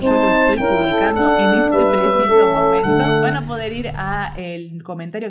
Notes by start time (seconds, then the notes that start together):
0.00 C4 D#4 C5 A5
0.56 C#4 E4 A#4 G5
0.88 A4
1.12 D4 F#5
1.71 G3 B4 E5
1.98 C#4
2.13 B3
2.26 A3 C#4 A4
2.82 D3 A3 F#5